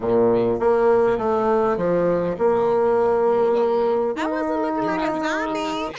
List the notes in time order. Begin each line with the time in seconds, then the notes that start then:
0.00 A#2
0.59 A#3
1.18 A3
1.77 F3
2.38 A#3
4.15 D#4